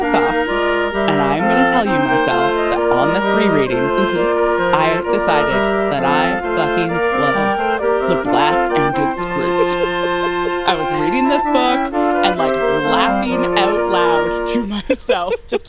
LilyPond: <<
  \new Staff \with { instrumentName = "flute" } { \time 4/4 \tempo 4 = 131 f''4 d''4 e''4 f''4 | g''4 f''8 dis''8 d''4 dis''4 | c''4 d''4 c''4 d''4 | e''4 f''2. |
g''4 d''8 e''8 f''4 g''4 | a''2.~ a''8 g''8 | a''4. g''8 f''4 e''4 | f''4 d''2. | }
  \new Staff \with { instrumentName = "oboe" } { \time 4/4 ais'2. a'4 | c''2 ais'2 | c''4. ais'4 a'8 ais'4~ | ais'4 a'4 c''4 d''4~ |
d''8 c''8 ais'4 a'4 d''8 c''8~ | c''1~ | c''4 e''4 a'8 b'8 c''4~ | c''4 ais'8 a'8 ais'2 | }
  \new Staff \with { instrumentName = "clarinet" } { \time 4/4 d'8 dis'8 f'4 g'4 c'4 | dis'4 f'2 g'4 | f'1 | g'4 c'4 f'4 ais'4~ |
ais'4 g'4 f'4. e'8 | f'1~ | f'4 e'4 f'4 g'4 | c'4 f'2. | }
  \new Staff \with { instrumentName = "bassoon" } { \time 4/4 ais4 gis4 g4 f4 | c'8 ais8 a4 ais8 gis8 g4 | a4 ais4 f4 ais8 a8 | g4 f4 a4 ais8 c'8 |
g8 a8 ais8 c'8 d'8 c'8 ais8 c'8 | f2. f'4~ | f'8 e'8 d'8 cis'8 d'4 c'8 ais8 | a8 g8 f4 ais2 | }
>>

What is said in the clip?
us off and I'm going to tell you, Marcelle, that on this rereading, mm-hmm. I decided that I fucking love the blast ended Skrewts. I was reading this book and like laughing out loud to myself, just